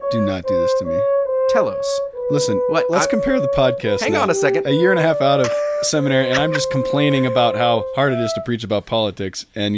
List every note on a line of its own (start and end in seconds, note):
0.00 0.41 C#5
0.44 0.83 C5
0.83 1.25 C#5
1.25 1.67 C5
1.67 2.09 C#5
2.13 2.96 B4
2.96 3.80 C#5
3.82 4.01 B4
4.01 4.22 A4
4.24 4.65 G4
4.65 5.07 B4
5.07 5.92 D5
5.93 8.04 C5
8.04 8.46 E5